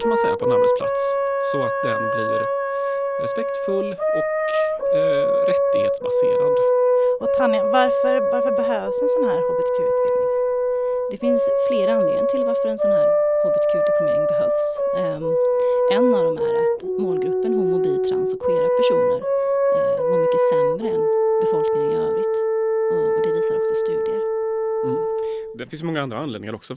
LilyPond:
\new Staff \with { instrumentName = "horn" } { \time 4/4 \tempo 4 = 75 ais'8 b'8 cis''2.~ | cis''4 dis''4 cis''4. b'8~ | b'4 cis''2 b'4~ | b'2 cis''2 |
d''2~ d''8 cis''8 b'4~ | b'8 ais'8 fis'2 b'4 | cis''4 b'4 a'2~ | a'1 | }